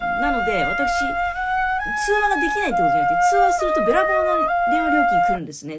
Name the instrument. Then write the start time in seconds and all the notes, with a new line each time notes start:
flute
0.00 F5
1.34 F#5
1.78 G#5
2.69 F5
3.58 D#5
4.47 F5